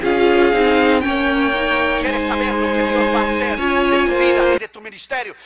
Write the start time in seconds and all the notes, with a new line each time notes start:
0.00 C#4 F4 G#4 F5
0.53 C4 D#4
1.00 A#3 C#4 C#5 G5
1.53 D#4
2.02 G#3 C5 G#5
3.57 C#4 F4 C#5
4.07 A#3 C5